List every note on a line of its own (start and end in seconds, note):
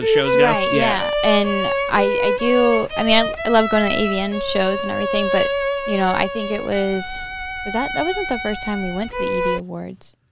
0.00 0.24 A4
0.24 0.48 B4
0.48 0.96 C#5
0.98 1.43 D5
1.43 1.91 C#5
1.94 2.38 B4
2.38 2.86 C#5
2.89 3.36 D#5
3.36 4.31 E5
4.31 6.70 C#5
6.70 9.10 F#5
9.11 9.59 B4